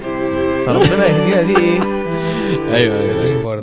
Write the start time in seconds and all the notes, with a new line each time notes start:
0.00 C3 E4 G4 C5
0.69 F#3 D4 A4 D5
1.42 G3 G4 B4
2.04 E3 E4
2.44 D3
2.77 C#3 A4